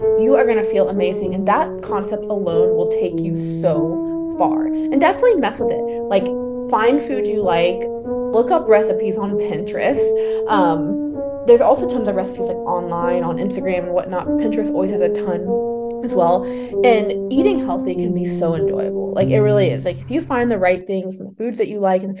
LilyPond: \new Staff \with { instrumentName = "tuba" } { \time 4/4 \tempo 4 = 97 a4. gis8 fis4 gis4 | a4 e4 e'4 dis'4 | cis'4 ais4 b4 ais8 gis8 | ais4 b4 a4 gis4 |
a4 d'4 cis'4 b4 | ais4 b4 cis'4 d'4 | gis4 ais4 b4 g4 | c'4 f4 g4 c4 | }